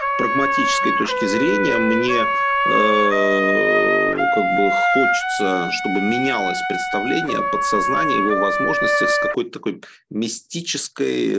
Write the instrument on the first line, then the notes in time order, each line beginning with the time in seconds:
trumpet
0.00 C#5
1.08 B4
2.07 C#5
3.10 D#5
4.17 F5
5.20 F#5
7.27 C#5
8.29 D5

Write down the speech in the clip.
прагматической точки зрения. Мне э, как бы хочется, чтобы менялось представление о подсознании, его возможностях с какой-то такой мистической,